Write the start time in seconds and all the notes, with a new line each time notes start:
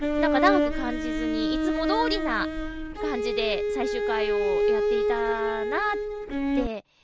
0.00 D4
0.70 D#4
2.95 G#4
6.29 C#4